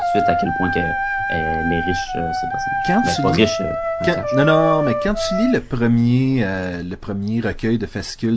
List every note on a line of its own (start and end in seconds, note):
0.00 0.43 F5
0.44 2.06 G5
2.06 2.49 F#5
2.49 3.14 G5
3.15 3.36 F5
3.38 4.22 E5
4.22 5.09 D5
5.13 5.56 E5